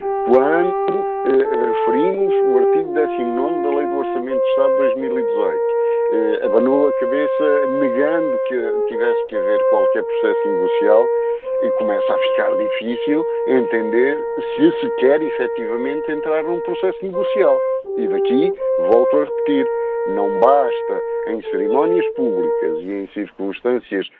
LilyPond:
\new Staff \with { instrumentName = "horn" } { \time 4/4 \tempo 4 = 84 g'2 a'4 g'4 | f'2 c''4 ais'4~ | ais'4 c''2. | gis'8 ais'8 c''4 ais'2 |
c''2 ais'2~ | ais'1 | c''4 g'4 c''4 ais'4~ | ais'2 a'4 ais'4 | }